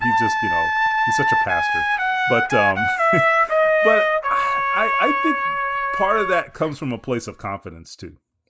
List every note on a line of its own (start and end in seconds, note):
0.00 1.48 A5
1.48 1.98 G#5
1.98 2.48 F#5
2.49 2.74 G#5
2.75 2.98 F#5
2.98 3.48 E5
3.49 4.22 D#5
4.22 6.49 C#5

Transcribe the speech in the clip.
He's just, you know, he's such a pastor. But um but I I think part of that comes from a place of confidence too.